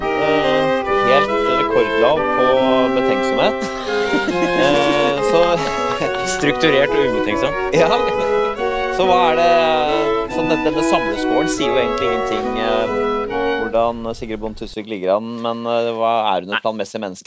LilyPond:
<<
  \new Staff \with { instrumentName = "oboe" } { \time 4/4 \tempo 4 = 140 dis''2 d''4 e''4 | c''4 d''4 e''2~ | e''4 f''4 gis''4 cis''4 | dis''4 e''4 fis''4 dis''4 |
b'4 cis''4 dis''4 e''4 | fis''4 dis''2 e''4 | a''4 gis''4 fis''4 e''4~ | e''4 dis''4 e''4 fis''4 | }
  \new Staff \with { instrumentName = "violin" } { \time 4/4 ais'4 c''4 b'2 | a'4 g'2.~ | g'4 gis'8 ais'8 c''4 ais'4 | c''4 cis''2 b'4~ |
b'4. ais'8 b'2 | cis''4 b'2 a'4 | b'2. cis''4~ | cis''4 b'2 ais'4 | }
  \new Staff \with { instrumentName = "saxophone" } { \time 4/4 g'2. e'4~ | e'4 d'4 c'2~ | c'2 f'2 | gis'2 fis'2 |
gis'8 fis'8 e'8 fis'8 gis'2 | fis'2. e'4 | b4 e'4 fis'4 gis'4 | fis'2 b4 cis'4 | }
  \new Staff \with { instrumentName = "tuba" } { \time 4/4 dis'8 d'8 c'4 g4 gis4 | a4 b4 c'2~ | c'4 gis8 g8 f4 ais4 | gis4 cis'8 b8 ais8 fis8 b4 |
e'8 dis'8 cis'4 b8 ais8 gis4 | ais4 b2 cis'4 | dis'4 e'4 dis'4 cis'8 b8 | ais4 b4 gis4 ais4 | }
>>